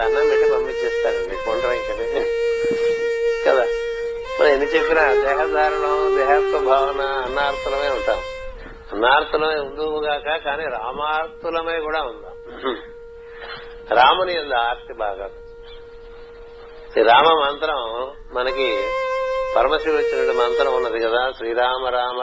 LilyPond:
\new Staff \with { instrumentName = "viola" } { \time 4/4 \tempo 4 = 91 a'4 ais'4 c''4 ais'4~ | ais'2~ ais'8 c''8 ais'8 gis'8 | g'2. c''4~ | c''4 ais'2.~ |
ais'1~ | ais'1~ | ais'1 | c''2 ais'2 | }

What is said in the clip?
అన్నం పెట్టి పంపించేస్తారండి. కొండరా కదా? మనం ఎన్ని చెప్పినా దేహధారణం దేహత్వ భావన అన్నార్థులమే ఉంటాం అన్నార్థులమే ఉండుగాక కానీ రామార్థులమై కూడా ఉందాం. రాముని ఎందు ఆర్తి బాగా ఈ రామ మంత్రం మనకి పరమశివుడు ఇచ్చినటువంటి మంత్రం ఉన్నది కదా. శ్రీరామ రామ